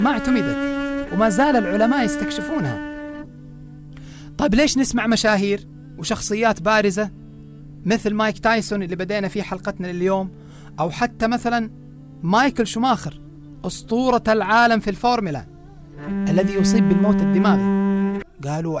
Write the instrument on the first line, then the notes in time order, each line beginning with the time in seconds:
cello
0.00 C#4
1.08 D4
3.22 D3
16.07 G3